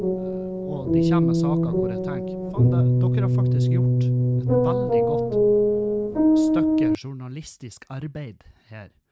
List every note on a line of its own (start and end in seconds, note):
0.00 0.85 F#3
0.85 1.69 E3
1.71 2.55 F#3
2.57 4.48 B2
4.48 4.89 B3
4.89 5.29 A#3
5.29 6.14 G#3
6.15 6.95 D#4